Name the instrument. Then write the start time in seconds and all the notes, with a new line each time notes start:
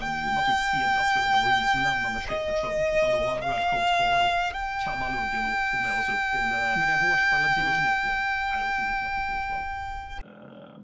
violin
0.00 G5
2.28 D#5
3.41 F5
4.53 G5